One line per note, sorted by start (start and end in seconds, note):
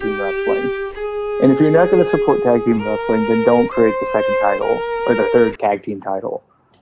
0.00 0.91 G4
0.95 2.78 G#4
2.78 3.70 A#4
3.71 4.61 C5
4.61 5.53 A#4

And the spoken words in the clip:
team wrestling. And if you're not going to support tag team wrestling, then don't create the second title or the third tag team title,